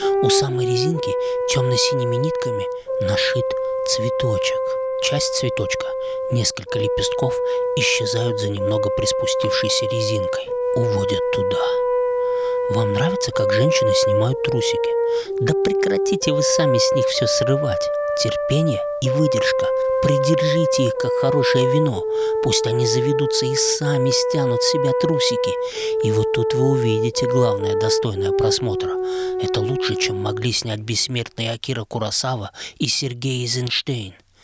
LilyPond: \new Staff \with { instrumentName = "horn" } { \time 4/4 \tempo 4 = 63 g'8 fis'8 b'2 c''4~ | c''2. b'4~ | b'4 c''2 b'4~ | b'2 c''4 ais'4 |
g'4 c''4 d''2 | c''2 b'4 a'4~ | a'4 b'2 a'4~ | a'8 b'8 a'8 g'8 fis'2 | }